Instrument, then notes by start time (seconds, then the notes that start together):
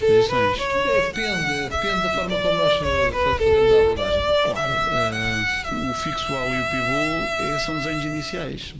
violin
0.01 A4
0.29 B4
0.57 C#5
1.13 F#5
1.70 E5
2.29 D5
2.83 C#5
3.12 B4
3.38 A4
3.96 D5
4.55 E5
5.12 F#5
5.64 E5